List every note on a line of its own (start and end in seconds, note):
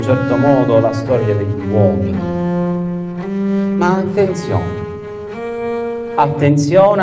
0.00 1.07 C#4
1.08 1.61 G#3
1.61 2.15 G3
2.15 3.21 F3
3.21 4.28 G3
4.29 5.33 G#3
5.33 6.40 A#3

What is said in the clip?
certo modo la storia degli uomini. Ma attenzione, attenzione